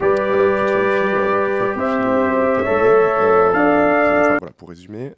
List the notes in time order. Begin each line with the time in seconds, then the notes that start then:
0.00 G3 G4 B4 D5
1.74 C4 C5 E5
2.62 A3 A4 C#5
3.53 D4 D5 F5